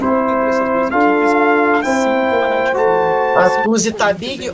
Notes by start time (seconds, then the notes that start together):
0.00 C4 E4 C5
0.90 D4 F4 A4 F5
1.82 C4 E4 C5 G5
2.30 A#3
2.73 A3 F#4 A5